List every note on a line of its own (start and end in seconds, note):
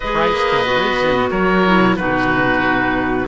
0.00 0.32 G#3
0.00 0.65 G#4
0.00 1.28 B4
0.00 1.30 D#5
0.32 0.65 A#3
0.65 1.30 B3
0.65 1.63 F#4
1.30 1.97 F#3
1.30 1.96 A#4
1.30 1.96 C#5
1.66 1.98 E4
1.96 3.27 B2
1.96 3.27 D#4
1.96 3.27 F#4
1.96 3.27 B4